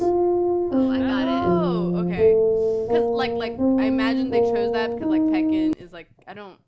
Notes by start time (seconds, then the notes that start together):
0.00 F4
0.70 C4
1.44 F3
2.17 A3
2.87 A#3
3.58 C4
4.31 A#3
5.00 D#4